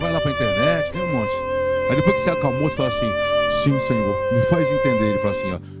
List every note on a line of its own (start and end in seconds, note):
0.00 0.90 D5
0.93 2.77 C5
2.77 3.69 D5
3.69 5.54 C5